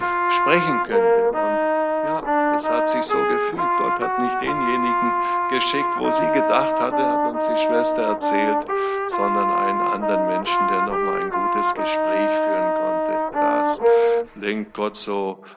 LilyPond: \new Staff \with { instrumentName = "trombone" } { \time 4/4 \tempo 4 = 135 f'2 ais4 dis'4~ | dis'4 d'4 dis'4 gis'4 | f'4 fis'4 f'2~ | f'4. dis'2 d'8~ |
d'8 dis'2 d'4 g'8~ | g'8 f'2 dis'4 f'8~ | f'8 g'4 f'4 dis'4.~ | dis'2 d'4 ais4 | }